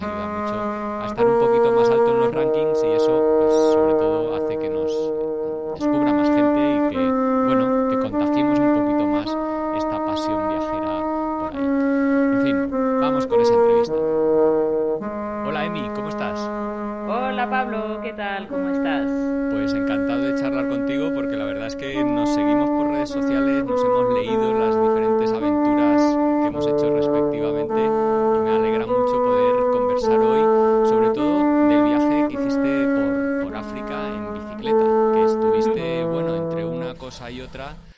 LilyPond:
\new Staff \with { instrumentName = "bassoon" } { \time 4/4 \tempo 4 = 52 gis4 ais4 dis2~ | dis4 d'4 c'4 d'4 | dis'2 cis'4 c'8 ais8 | dis4 gis2. |
cis'2. d'4 | cis'8 b8 a4 d'4 d4 | a4 b4 a4 d'4 | cis'4 gis4 a4 e4 | }